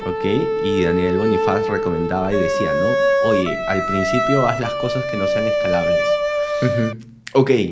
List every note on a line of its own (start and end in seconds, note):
0.00 2.30 A4
2.30 3.45 C#5
3.45 4.60 E5
4.63 6.93 D5